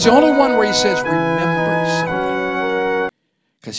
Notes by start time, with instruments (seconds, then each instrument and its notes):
0.00 tuba B3, trombone D#4, horn B4, trumpet F#5
1.04 tuba E3, trombone E4, trumpet G#5
1.55 trombone D#4
2.06 tuba F#3, trombone C#4, trumpet F#5
2.59 horn A#4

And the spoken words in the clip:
is the only one where he says, remember something because